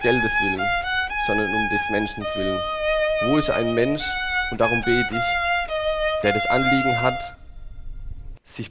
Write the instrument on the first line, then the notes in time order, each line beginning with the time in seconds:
violin
0.00 G#5
0.58 F5
0.83 F#5
1.09 G#5
2.20 D#5
3.98 F#5
4.60 G#5
4.82 F#5
5.12 F5
5.68 D#5
6.23 F5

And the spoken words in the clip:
Geldes willen, sondern um des Menschen willen. Wo ist ein Mensch, und darum bete ich, der das Anliegen hat, sich